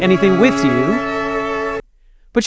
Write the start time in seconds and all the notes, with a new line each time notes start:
0.00 C#4 G#4 C#5 E5
0.91 A4